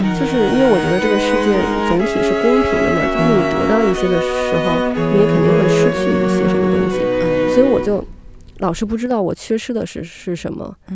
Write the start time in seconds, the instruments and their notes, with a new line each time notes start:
0.00 cello D#3, viola D#4, violin A#4 F#5
0.99 cello G#3, violin B4
1.52 violin A#4
1.97 cello C#4, viola C#4, violin G#4 E5
2.97 cello A#3, violin F#4
3.93 cello B3, viola B3, violin D#5
4.94 cello E3, violin G#4 C#5
5.44 viola A#3
5.66 viola G#3
5.92 cello F#3, viola A#3, violin F#4
6.90 cello B2, viola D#4, violin B4